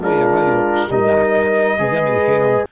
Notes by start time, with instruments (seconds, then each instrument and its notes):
0.00 tuba G#3, trombone D4, horn F4, trumpet A#4
0.88 tuba G3, trombone D#4, horn A#4, trumpet D#5
1.76 tuba G#3, trombone G#4, horn B4